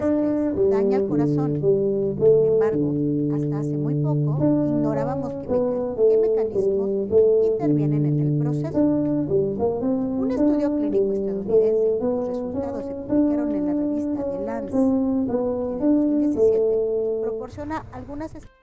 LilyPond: \new Staff \with { instrumentName = "tuba" } { \time 4/4 \tempo 4 = 110 d'4 g4 d4 g4 | a4 d2. | d'4 cis'4 b4 a4 | g4 a4 d2 |
d'4 g8 ais8 c'4 d'4 | g4 a4 b4 cis'4 | d'2 cis'4 c'4 | b4 d'4 a2 | }